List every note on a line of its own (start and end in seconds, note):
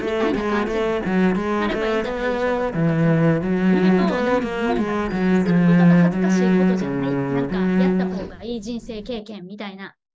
0.00 0.34 A3
0.34 0.67 G#3
0.67 1.01 A3
1.05 1.35 F#3
1.35 1.69 G#3
1.73 2.05 A3
2.05 2.73 B3
2.73 3.41 E3
3.41 4.08 F#3
4.08 4.42 B3
4.42 4.76 A#3
4.77 5.11 G#3
5.11 5.45 F#3
5.47 6.11 F3
6.11 6.80 F#3
6.80 7.48 C#3
7.50 8.18 F#3